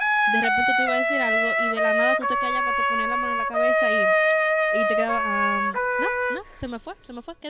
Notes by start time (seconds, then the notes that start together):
0.00 G#5
0.43 F#5
0.87 E5
1.76 D#5
2.21 C#5
3.53 D#5
5.07 C#5
5.74 B4